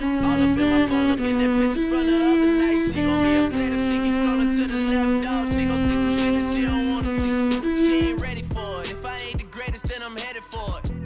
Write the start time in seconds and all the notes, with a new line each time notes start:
0.00 C#4
0.58 D4
0.88 C#4
1.17 B3
1.75 E4
2.95 D4
3.50 C4
4.70 B3
5.26 C4
7.03 B3
7.62 E4